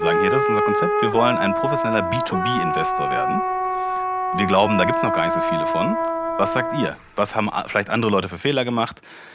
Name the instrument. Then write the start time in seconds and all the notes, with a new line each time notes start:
trombone
0.00 G#4
1.14 E4
2.31 F#4
4.61 E4